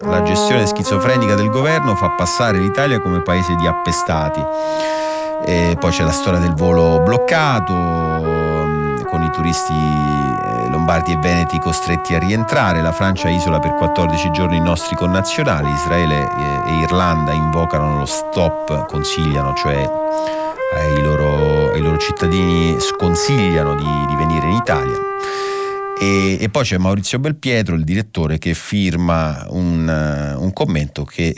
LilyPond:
\new Staff \with { instrumentName = "trombone" } { \time 4/4 \tempo 4 = 73 gis4 c'4 f'4 g'4 | f'4 dis'2 cis'4 | b4 fis'4 gis'4 fis'4~ | fis'2. e'4 |
d'2 e'4 f'4~ | f'2 dis'4 g'8 f'8 | dis'4 c''4 ais'8 gis'8 g'4 | gis'4 f'4 g'2 | }